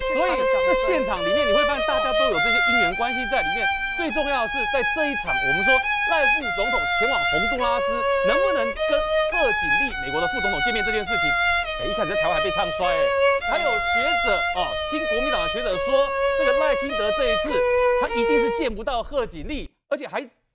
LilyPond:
\new Staff \with { instrumentName = "violin" } { \time 4/4 \tempo 4 = 103 c''2 d''4 dis''4 | f''4 g''2 gis''4~ | gis''4 g''4 gis''4 f''4~ | f''4 cis''2 dis''4 |
gis''4 fis''2 f''4 | dis''2 cis''4 f''4~ | f''4 dis''2 cis''4~ | cis''4 dis''4 b'4 ais'4 | }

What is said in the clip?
所以这现场里面你会发现大家都有这些因缘关系在里面。哦、最重要的是在这一场，我们说赖副总统前往洪都拉斯，能不能跟贺锦丽美国的副总统见面这件事情，哎，一开始在台湾还被唱衰哎。还有学者哦，亲国民党的学者说，这个赖清德这一次他一定是见不到贺锦丽，而且还